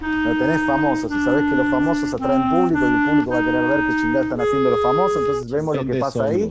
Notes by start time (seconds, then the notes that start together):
0.01 D#4
1.07 D4
2.18 C4
2.71 D4
3.27 D#4
4.35 G#4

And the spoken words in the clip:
no tenés famosos y sabés que los famosos atraen público y el público va a querer ver qué chingados están haciendo los famosos, entonces vemos lo que pasa solo, ahí